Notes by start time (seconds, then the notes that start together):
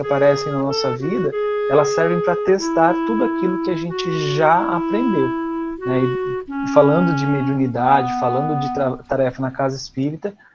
0.00 G#4
0.65 A4
0.99 F#4
1.29 G#4
2.57 E4
3.86 F#4
4.54 E4
5.77 F#4
6.47 C#4
7.72 B3